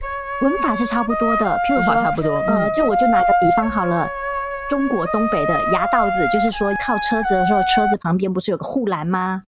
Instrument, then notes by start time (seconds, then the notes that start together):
flute
0.01 C#5
1.08 D#5
1.44 F5
2.19 D#5
2.89 F5
3.61 C#5
5.05 D#5
5.77 F5
6.52 G#5
7.23 F#5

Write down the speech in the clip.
文法是差不多的，譬如说差不多。呃，就我就拿个比方好了，中国东北的压道子，就是说靠车子的时候，车子旁边不是有个护栏吗？